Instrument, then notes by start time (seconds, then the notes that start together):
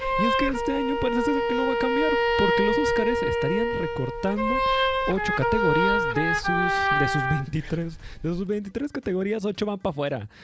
oboe
0.00 C5
0.52 A#4
4.36 C5
5.16 G#4
5.40 A#4
6.14 G#4
6.43 G4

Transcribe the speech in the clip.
Y es que este año parece ser que no va a cambiar, porque los Oscars estarían recortando 8 categorías de sus, de sus 23. De sus 23 categorías, 8 van para afuera.